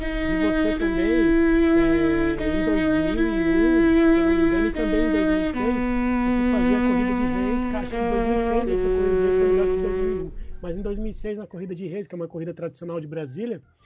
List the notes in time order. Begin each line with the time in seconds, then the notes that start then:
0.00 D#4
0.79 E4
2.38 D#4
3.16 E4
4.74 D#4
5.53 B3
7.91 A#3
8.67 F#3